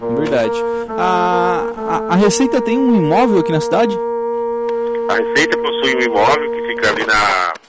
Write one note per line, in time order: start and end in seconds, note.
0.00 0.42 A#2
0.42 0.85 A#3
0.87 1.29 A3
1.29 1.73 A#3
1.75 2.19 A3
2.20 7.16 A#3